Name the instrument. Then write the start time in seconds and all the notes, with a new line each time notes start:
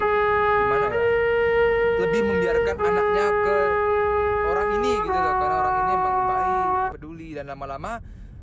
trombone
0.00 G#4
0.91 A#4
2.79 G#4
5.07 F#4